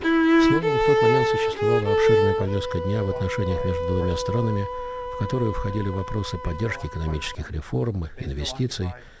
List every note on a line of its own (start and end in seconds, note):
0.03 0.62 E4
0.62 1.54 A4
1.56 1.85 G#4
1.85 2.45 A4
2.45 7.35 B4